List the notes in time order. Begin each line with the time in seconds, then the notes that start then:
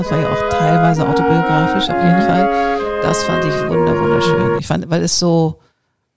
0.00 G#3 G#4 B4 D#5
0.48 F5
0.94 A#3 C#4 A#4 F#5
1.39 C4 D#4
1.86 C#4 F4 G#4 F5
2.10 F#4
2.33 G#4 C#5
2.78 G#3 C5 D#5
3.24 F#4
3.70 A#3 F4 A#4 C#5